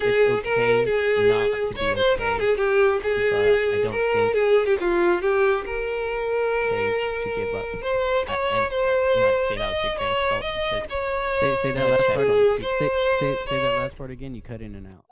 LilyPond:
\new Staff \with { instrumentName = "violin" } { \time 4/4 \tempo 4 = 138 gis'4 ais'4 gis'2 | cis''8 c''8 ais'8 gis'8 g'4 gis'4~ | gis'4 ais'4 gis'8. g'16 f'4 | g'4 ais'2.~ |
ais'2 c''4 cis''4 | c''2 dis''4 cis''4 | dis''4 cis''2 c''4 | gis'4 c''2 cis''4 | }